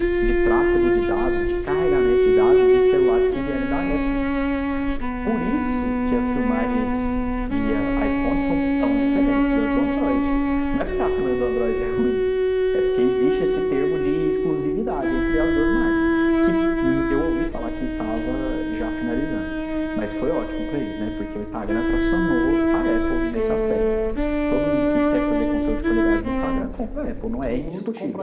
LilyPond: \new Staff \with { instrumentName = "viola" } { \time 4/4 \tempo 4 = 72 f'2 fis'2 | cis'2 b2~ | b4 cis'2.~ | cis'4 fis'2.~ |
fis'2 e'2~ | e'4 dis'2.~ | dis'2 e'2 | a4 d'2 e'8 c'8 | }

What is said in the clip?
de tráfego de dados, de carregamento de dados de celulares que vierem da Apple. Por isso que as filmagens via iPhone são tão diferentes das do Android. Não é porque a câmera do Android é ruim, é porque existe esse termo de exclusividade entre as duas marcas, que eu ouvi falar que estava já finalizando. Mas foi ótimo para eles, né? Porque o Instagram tracionou a Apple nesse aspecto. Todo mundo que quer fazer conteúdo de qualidade no Instagram compra a Apple, não é indiscutível.